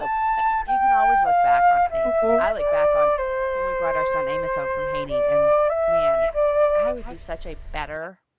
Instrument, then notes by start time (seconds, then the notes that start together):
flute
0.00 A5
0.67 G5
1.25 F5
1.90 E5
2.57 D5
3.17 C5
5.08 D5
5.68 E5
6.33 D5